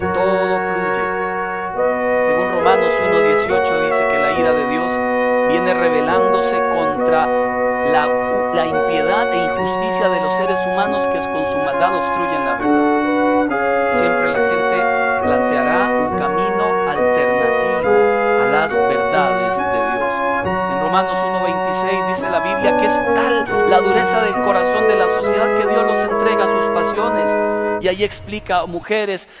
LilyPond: <<
  \new Staff \with { instrumentName = "trumpet" } { \time 4/4 \tempo 4 = 69 cis''2 dis''4 e''4 | fis''8 e''8 dis''2 cis''4 | dis''2 fis''4 ais''4 | gis''2~ gis''8 fis''4 f''8~ |
f''8 fis''8 f''8 dis''4 cis''4 dis''8~ | dis''8 f''4 fis''4 gis''4 ais''8~ | ais''4. gis''4. fis''4 | dis''4 e''8 dis''8 cis''4 b'4 | }
  \new Staff \with { instrumentName = "horn" } { \time 4/4 ais'2 b'2 | cis''4 b'2 cis''4 | b'2 cis''2~ | cis''2~ cis''8 a'8 b'8 cis''8~ |
cis''2 b'8 ais'4 b'8~ | b'4. cis''2~ cis''8~ | cis''2. ais'4 | b'2 ais'4 gis'4 | }
  \new Staff \with { instrumentName = "trombone" } { \time 4/4 fis'2. gis'4 | fis'1~ | fis'1~ | fis'4. f'4 fis'4 gis'8~ |
gis'8 fis'2.~ fis'8~ | fis'8 gis'4 fis'4. f'8 fis'8~ | fis'4. e'8 d'8 cis'8 fis'4~ | fis'4 gis'8 fis'8 e'4 dis'4 | }
  \new Staff \with { instrumentName = "tuba" } { \time 4/4 fis2 b4 ais8 gis8 | ais4 b2 ais4 | b2 ais4 fis4~ | fis8 cis'2 d'4 cis'8 |
b8 ais4 b4 fis4 b8 | ais8 gis4 ais8 fis8 cis'4 fis8~ | fis4. cis'8 b8 ais8 gis8 fis8 | b8 a8 gis2. | }
>>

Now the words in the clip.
todo fluye. Según Romanos 1.18 dice que la ira de Dios viene revelándose contra la, impiedad e injusticia de los seres humanos que con su maldad obstruyen la verdad. Siempre la gente planteará un camino alternativo a las verdades de Dios. En Romanos 1.26 dice la Biblia que es tal la dureza del corazón de la sociedad que Dios los entrega a sus pasiones y ahí explica mujeres